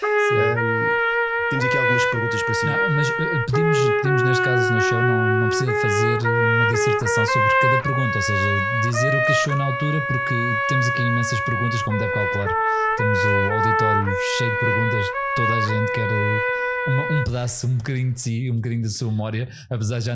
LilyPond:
\new Staff \with { instrumentName = "trumpet" } { \time 4/4 \tempo 4 = 111 gis'4 ais'2 b'4 | ais'2~ ais'8 gis'4 fis'8~ | fis'2~ fis'8 gis'4 ais'8~ | ais'8 gis'8 ais'8 c''4 cis''4.~ |
cis''8 dis''4 cis''2~ cis''8~ | cis''2 b'4 a'4 | b'4 a'4 b'2 | cis''4 b'2. | }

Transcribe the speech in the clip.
Sim. Ahm, temos aqui algumas perguntas para si. Não, mas uh, pedimos, pedimos neste caso no show, não, não precisa fazer uma dissertação sobre cada pergunta, ou seja, dizer o que achou na altura, porque temos aqui imensas perguntas, como deve calcular. Temos o auditório cheio de perguntas, toda a gente quer uh, uma- um pedaço, um bocadinho de si, um bocadinho da sua memória, apesar de já